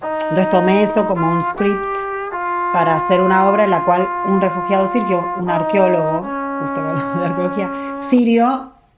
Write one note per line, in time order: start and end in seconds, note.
0.02 1.15 D#4
1.15 1.54 F4
1.57 2.31 G4
2.31 5.43 F4
5.47 6.22 D#4
6.22 8.16 C#4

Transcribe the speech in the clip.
Entonces tomé eso como un script para hacer una obra en la cual un refugiado sirio, un arqueólogo, justo de arqueología, sirio,